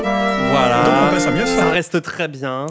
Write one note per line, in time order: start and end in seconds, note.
0.00 0.71 G3
0.00 0.35 A#3
0.00 1.40 A#4
0.00 0.72 E5
0.35 0.70 C4
0.71 1.75 F3
0.71 1.40 D4
0.71 1.76 F5
1.40 1.75 C4
1.40 1.75 A4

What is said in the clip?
Voilà. Donc on passe en 1900. Ça reste très bien.